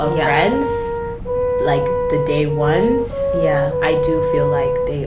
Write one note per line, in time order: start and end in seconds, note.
0.00 1.22 A#4
1.25 2.46 B4
2.46 3.08 A#4
3.10 3.70 C#5
3.70 4.94 B4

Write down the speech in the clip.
of yeah. friends, like the day ones, yeah, I do feel like they